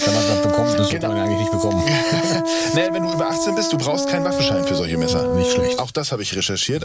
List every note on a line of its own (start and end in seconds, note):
0.00 0.95 D4
0.97 3.87 E4
3.87 4.83 C#4
4.84 5.81 B3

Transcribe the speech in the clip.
Wenn man was bekommt, das sollte Genau. man ja eigentlich nicht bekommen. naja, wenn du über 18 bist, du brauchst keinen Waffenschein für solche Messer. Nicht schlecht. Auch das habe ich recherchiert.